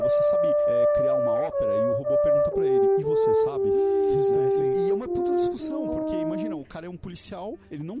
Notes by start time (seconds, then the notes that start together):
0.00 D5
1.51 C#5
2.04 D5
2.52 G4
3.02 A4
3.51 G4
5.05 F4
5.59 D#4